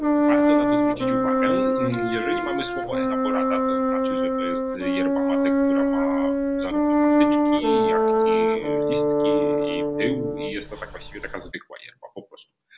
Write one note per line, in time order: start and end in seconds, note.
0.00 0.95 D4
0.99 1.90 C4
1.90 2.86 F4
2.90 4.78 C4
4.78 6.69 C#4
6.69 7.61 D4
7.61 8.57 A3
8.61 10.52 D3